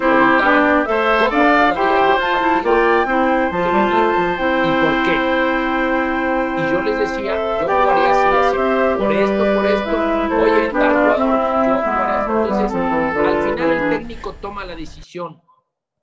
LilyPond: <<
  \new Staff \with { instrumentName = "flute" } { \time 4/4 \tempo 4 = 137 c''4 d''4 e''4 f''4 | g''4 a''4 g''2 | a''2 g''2~ | g''1~ |
g''8 e''4 g''4. f''8 e''8~ | e''8 d''2 e''4 c''8~ | c''8 d''4 e''2 d''8 | c''8 b'8 a'4 b'2 | }
  \new Staff \with { instrumentName = "oboe" } { \time 4/4 g'2 c''4 d''4 | c''2 d''4 c''4~ | c''1~ | c''1~ |
c''4. d''8 c''8 d''4 c''8~ | c''8 b'2. a'8~ | a'8 g'8 f'8 e'2~ e'8~ | e'4 a'2 gis'4 | }
  \new Staff \with { instrumentName = "clarinet" } { \time 4/4 e'4 d'4 a'2 | g'4 f'8 e'8 f'4 e'4 | f'2 e'2~ | e'1~ |
e'8 a'4 g'2~ g'8~ | g'2~ g'8 e'4.~ | e'8 d'4 c'4. b4 | a8 b8 c'4 f'4 e'8 d'8 | }
  \new Staff \with { instrumentName = "bassoon" } { \time 4/4 c'4 b4 a4 d'4 | e'4 f'4 ais4 c'4 | f8 g8 a8 f8 c'2~ | c'1~ |
c'4. b2 c'8~ | c'8 g2 gis4 a8~ | a8 b4 c'4. gis4 | a8 g8 f8 e8 d4 e4 | }
>>